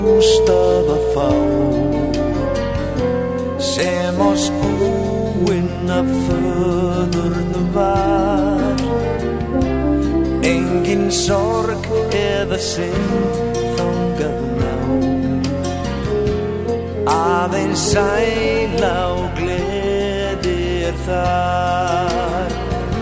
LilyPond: \new Staff \with { instrumentName = "tuba" } { \time 4/4 \tempo 4 = 101 a2 d'2 | cis'4 b4 cis'4 d'4 | g4 f4 c'4 f4~ | f4 f'8 e'8 d'8 c'8 ais4 |
c'8 d'8 e'8 c'8 f'2 | a2 ais2~ | ais4 c'4 cis'4 gis4 | ais8 gis8 g8 dis8 gis8 ais8 cis'8 ais8 | }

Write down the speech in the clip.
bústaða fá. Sem oss búinn af föðurnum var. Engin sorg eða synd þangað ná. Aðeins sæla og gleði er þar.